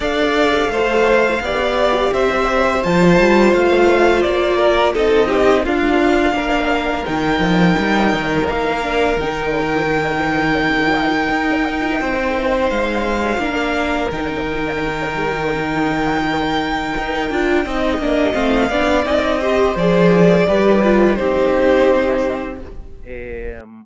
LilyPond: <<
  \new Staff \with { instrumentName = "violin" } { \time 4/4 \tempo 4 = 85 f''2. e''4 | a''4 f''4 d''4 dis''4 | f''2 g''2 | f''4 g''2.~ |
g''2 f''2 | g''1~ | g''2 f''4 dis''4 | d''2 c''2 | }
  \new Staff \with { instrumentName = "violin" } { \time 4/4 d''4 c''4 d''4 c''4~ | c''2~ c''8 ais'8 a'8 g'8 | f'4 ais'2.~ | ais'1~ |
ais'4 c''2 ais'4~ | ais'1~ | ais'4 dis''4. d''4 c''8~ | c''4 b'4 g'2 | }
  \new Staff \with { instrumentName = "viola" } { \time 4/4 a'2 g'2 | f'2. dis'4 | d'2 dis'2~ | dis'8 d'8 dis'2.~ |
dis'2. d'4 | dis'1~ | dis'8 f'8 dis'8 d'8 c'8 d'8 dis'8 g'8 | gis'4 g'8 f'8 dis'2 | }
  \new Staff \with { instrumentName = "cello" } { \time 4/4 d'4 a4 b4 c'4 | f8 g8 a4 ais4 c'4 | d'4 ais4 dis8 f8 g8 dis8 | ais4 dis2. |
dis'4 c'4 gis4 ais4 | dis1 | dis'8 d'8 c'8 ais8 a8 b8 c'4 | f4 g4 c'2 | }
>>